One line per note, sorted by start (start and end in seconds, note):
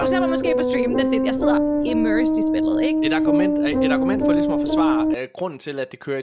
0.00 0.43 C4
0.43 0.90 B3
0.93 1.40 C4
1.40 1.86 D4
1.86 3.25 D#4
3.25 3.71 D4
3.72 4.18 C4
4.20 4.67 D4
4.68 5.14 D#4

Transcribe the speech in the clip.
du ser mig måske på stream, that's it. Jeg sidder immersed i spillet, ikke? Et argument, et argument for ligesom at forsvare øh, grunden til, at det kører i